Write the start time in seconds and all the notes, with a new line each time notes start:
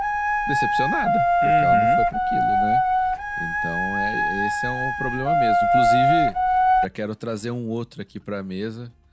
0.00 G#5
1.04 F5
2.11 F#5
3.17 G#5
5.24 F5
6.32 F#5